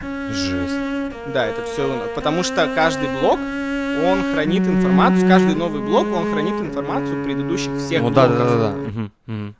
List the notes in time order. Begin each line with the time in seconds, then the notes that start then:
0.01 C#4
1.11 A#3
2.21 C4
3.33 C#4
4.44 F#3
5.53 G#3
6.66 C#3